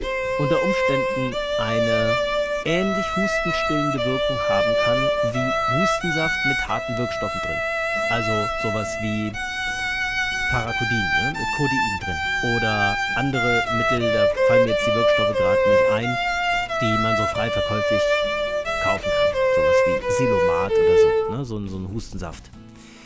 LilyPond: \new Staff \with { instrumentName = "violin" } { \time 4/4 \tempo 4 = 90 c''2 d''2 | e''2 d''2 | e''4 fis''4 e''2~ | e''2 fis''2 |
g''4 a''4 g''2 | f''8 e''8 d''8 c''8 d''4 c''4 | f''4 e''4 d''2 | e''8 d''8 c''4 b'4 a'4 | }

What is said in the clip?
unter Umständen eine ähnlich hustenstillende Wirkung haben kann wie Hustensaft mit harten Wirkstoffen drin. Also sowas wie Parakodin ne, mit Codein drin oder andere Mittel, da fallen mir jetzt die Wirkstoffe gerade nicht ein, die man so frei verkäuflich kaufen kann. Sowas wie Silomat oder so, ne, so, so ein Hustensaft.